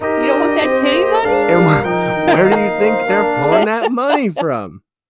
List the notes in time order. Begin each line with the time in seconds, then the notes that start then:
0.00 D#4 G4 A#4 D#5
0.30 D4
0.61 C4 C5
0.93 A#3
1.22 G#3 D4 A#4 F5
1.54 G3
1.83 F3 D#4 G5
2.13 D#3
2.44 A#3 F5
2.77 C5
3.06 D4 A#4
3.36 G#4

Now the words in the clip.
You don't want that titty money? And wh- where do you think they're pulling that money from?